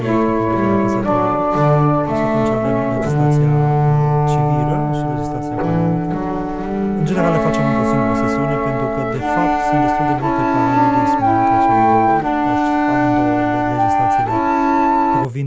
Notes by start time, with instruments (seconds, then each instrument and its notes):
0.00 double bass A3, saxophone E4, flute A4 C#5
0.53 double bass G3
1.02 double bass F#3, saxophone D4, flute D5
1.55 double bass D3
2.06 double bass A3, flute E5
2.58 saxophone C#4
3.04 double bass D3, saxophone D4, flute F#5
5.62 double bass E3
6.13 double bass F#3
6.61 double bass G3
7.10 double bass A3, saxophone C#4, flute E5
9.17 double bass D4, saxophone D4, flute F#5
10.19 double bass C#4, saxophone E4, flute A5
10.70 saxophone D4
11.20 saxophone E4, flute G5
11.69 double bass A3
12.19 saxophone D4, double bass D4, flute F#5
13.75 flute G5
14.25 double bass C#4, saxophone E4, flute A5